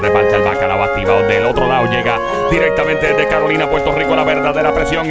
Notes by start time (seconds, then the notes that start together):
0.00 G#3 G#4 C5 D#5
0.50 C#4 C#5 F5
1.03 A#3 A#4 F#5
1.53 F3 G#4 D#5 G#5
1.78 F#4 C5
2.00 A#3 F4 C#5
2.30 G#3
2.52 F#3 A#4 D#5
3.02 G#3 G#4 C5
3.52 C#4 C#5 F5
4.04 C4
4.53 A#3 C#4 F#5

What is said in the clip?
reparte el bacalao activado. Del otro lado llega directamente desde Carolina, Puerto Rico, la verdadera presión.